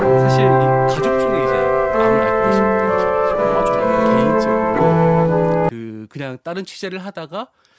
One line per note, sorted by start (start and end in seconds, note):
0.00 0.98 C3
0.00 0.96 E4
0.00 0.95 G4
0.00 0.96 C5
0.96 1.45 C4
0.96 1.91 G4
0.96 3.36 C5
0.96 2.87 E5
1.45 1.92 B3
1.92 2.40 A3
1.92 3.35 A4
2.40 2.86 G3
2.86 3.33 F#3
2.86 3.80 D5
3.36 3.80 G#3
3.36 5.27 E4
3.36 4.32 B4
3.80 4.75 A3
3.80 4.75 C5
4.32 5.28 A4
4.78 5.69 E3
4.78 5.69 B4
5.27 5.69 D4
5.27 5.69 G#4